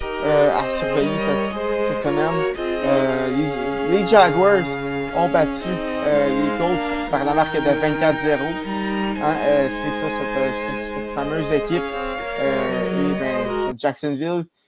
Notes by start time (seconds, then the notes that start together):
0.00 D#4 G4 A#4 D#5
0.25 D4
0.51 C4 C5
0.79 G#4
1.00 G3 A#4 C#5
1.50 G#3 G#4 C5
2.03 A#3 F4 A#4 C#5
2.29 F#4
2.55 C4 F4 G#4 D#5
2.80 D#4
3.04 C#4 F5
4.07 C#3
5.09 C#4
5.60 C4 D#4 D#5
6.10 G#3 C5 F5
6.60 A#3 D4 A#4
7.08 D#3 D#4 G5
8.13 D#4
8.64 G3 A#5
9.14 G#3 C5 G#5
11.16 G#4 D#5
11.68 C#4 C#5 F5
11.93 C4
12.18 A#3 A#4
12.44 G#3
12.68 F#3 D#5
13.21 G#3 G#4 C5
13.45 F#4 A#4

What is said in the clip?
à surveiller cette, cette semaine, les, Jaguars ont battu les Colts par la marque de 24-0. Hein, euh, c'est ça, cette, euh, fameuse équipe. Euh, et ben, Jacksonville,